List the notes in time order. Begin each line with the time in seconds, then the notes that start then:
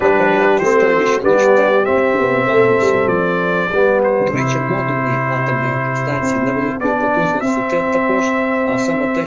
0.00 G3 D4 G4 B4
0.59 A3 C4 C5
0.95 F#4
1.22 G3 B3 G4 D5
1.84 C4 E5
2.17 B3
2.47 A3 A4
2.81 G3
3.07 F3 D5
3.71 G3 B3 G4
4.03 C5
4.32 C3 E4
6.20 C4
6.79 B3 D4 D5
7.40 C4 E5